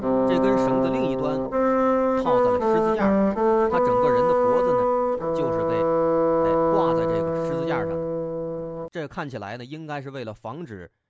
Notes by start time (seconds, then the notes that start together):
0.00 C3
1.51 C4
2.23 B3
2.59 A3
2.99 G3
3.34 A3
3.69 B3
5.19 E3